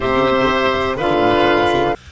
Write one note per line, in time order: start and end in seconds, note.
0.00 1.00 C3
0.00 0.98 G4
0.00 0.96 C5
0.00 0.96 E5
0.96 1.95 D3
0.96 1.95 F4
0.96 1.95 B4
0.96 1.95 F5